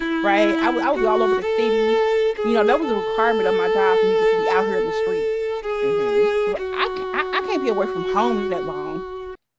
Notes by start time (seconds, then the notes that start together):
0.00 E4
0.95 F#4
1.41 A4
2.36 G#4
2.81 A4
5.62 G#4
6.58 F#4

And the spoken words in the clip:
right? I would I would be all over the city. You know, that was a requirement of my job for me just to be out here in the streets. Mm-hmm. I, I, I can't be away from home that long.